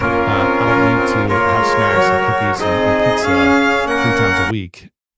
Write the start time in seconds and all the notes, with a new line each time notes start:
0.00 A#3 C#4 F4 A#4
0.31 C4
0.67 C#4
0.97 C4
1.28 A#3 F4 A#4 C#5
1.60 G#3
1.94 F#3 F#4
2.59 C4 D#4 G#4 D#5
3.23 C#4 F5
3.85 A#3 A#4 F#5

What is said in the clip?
Uh, I don't need to have snacks and cookies and, and pizza three times a week